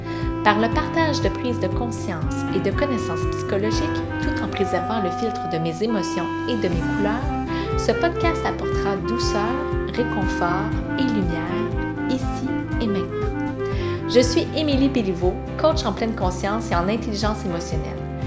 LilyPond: \new Staff \with { instrumentName = "clarinet" } { \time 4/4 \tempo 4 = 133 e'1~ | e'4 cis'4 fis'2 | e'4 dis'4 b2~ | b4 e'2 d'4 |
c'8 e'8 a'8 ais'8 a'4 g'4 | f'2 dis'2 | d'4 dis'8 f'8 dis'8 d'8 c'8 d'8 | dis'8 g'8 gis'8 d'8 g'8 f'8 e'4 | }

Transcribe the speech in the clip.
Par le partage de prise de conscience et de connaissances psychologiques, tout en préservant le filtre de mes émotions et de mes couleurs, ce podcast apportera douceur, réconfort et lumière, ici et maintenant. Je suis Émilie Béliveau, coach en pleine conscience et en intelligence émotionnelle.